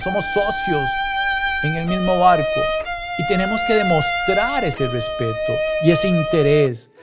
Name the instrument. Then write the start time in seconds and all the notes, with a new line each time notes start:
violin
0.00 G5
1.87 D#5
2.85 F5
4.77 D#5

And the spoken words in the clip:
somos socios en el mismo barco. Y tenemos que demostrar ese respeto y ese interés.